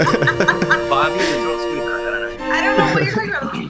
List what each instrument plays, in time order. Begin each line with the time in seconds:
0.00 cello A#3, viola F4, violin D5 A#5
2.37 cello C4, viola D#4, violin C5 A5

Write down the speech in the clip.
Bobby is a total sweetheart. I don't know what you mean. I don't know what you're talking about.